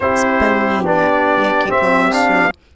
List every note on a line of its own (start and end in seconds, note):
0.00 0.83 C4
0.00 0.84 E4
0.00 2.51 G4
0.00 0.84 C5
0.84 1.68 B3
0.84 1.68 D4
0.84 1.70 D5
1.68 2.11 C4
1.68 2.51 C4
1.68 2.13 E5
2.11 2.51 D4
2.11 2.51 F5